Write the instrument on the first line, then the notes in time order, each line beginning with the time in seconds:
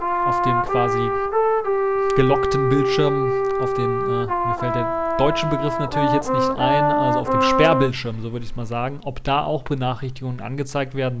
trombone
0.00 F4
0.68 G4
1.32 A4
1.64 G4
4.28 F4
4.58 E4
5.90 D4
6.24 C4
6.58 D4
7.25 C4